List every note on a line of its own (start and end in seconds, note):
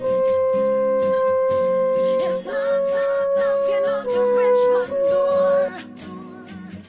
0.00 2.43 C5
2.45 4.04 C#5
4.04 4.85 B4
4.88 5.68 C#5